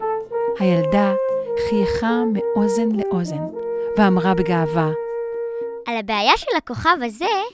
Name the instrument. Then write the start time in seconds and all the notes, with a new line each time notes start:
horn
0.00 A4
0.30 A#4
0.59 C5
1.45 A#4
2.06 A4
2.34 A#4
2.94 G4
3.25 D#4
3.52 A#4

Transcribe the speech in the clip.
הילדה חייכה מאוזן לאוזן, ואמרה בגאווה, על הבעיה של הכוכב הזה